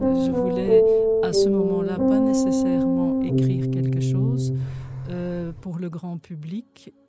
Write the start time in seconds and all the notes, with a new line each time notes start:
0.00 C4
0.32 B3
0.66 A3
1.31 G3
1.98 C4
3.29 C3